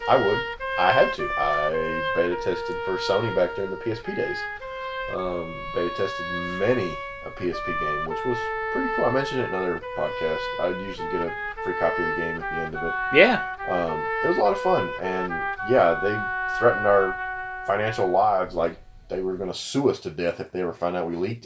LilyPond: \new Staff \with { instrumentName = "oboe" } { \time 4/4 \tempo 4 = 104 ais'4 c''4 d''4 c''4 | ais'2. gis'4 | c''4 cis''2.~ | cis''4 d''4 a'2~ |
a'4 b'2 a'8 gis'8 | a'4. g'8 fis'4. g'8 | a'4 b'4 a'8 g'8 fis'4~ | fis'1 | }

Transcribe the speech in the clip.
I would. I had to. I beta tested for Sony back during the PSP days. Um, beta tested many a PSP game, which was pretty cool. I mentioned it in another podcast. I'd usually get a free copy of the game at the end of it. Yeah. Um, it was a lot of fun, and yeah, they threatened our financial lives like they were going to sue us to death if they ever found out we leaked